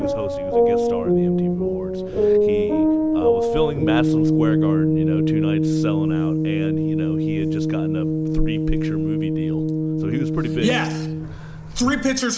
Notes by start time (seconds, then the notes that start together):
0.00 C#4
0.51 A#3
1.04 F3
1.58 F#3
2.15 G#3
2.69 D#4
3.21 A#3
3.77 D#3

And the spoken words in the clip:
was hosting. He was a guest star in the MTV Awards. He uh, was filling Madison Square Garden. You know, two nights selling out, and you know he had just gotten a three-picture movie deal. So he was pretty big. Yeah. Three pictures